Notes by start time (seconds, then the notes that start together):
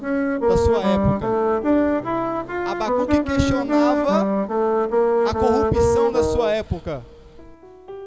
0.00 C#4
0.40 A#3
0.81 G3
1.20 A3
1.62 D4
2.03 E4
2.47 F4
2.85 B3
3.07 D4
3.24 C#4
3.67 D4
4.08 G3
4.47 A3
4.90 A#3
5.32 A3
5.72 A#3
6.12 D#3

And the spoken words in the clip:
da sua época. Abacuque questionava a corrupção da sua época.